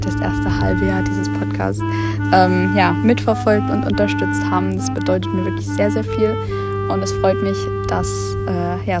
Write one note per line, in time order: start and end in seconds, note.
0.01 1.73 D4
1.76 2.15 E4
2.15 3.23 D4
3.24 3.45 B3
3.45 3.88 C4
3.88 4.74 D4
4.74 4.95 C4
4.95 5.16 D4
5.19 5.62 E4
5.63 6.04 D4
6.04 6.47 A4
6.47 8.85 G4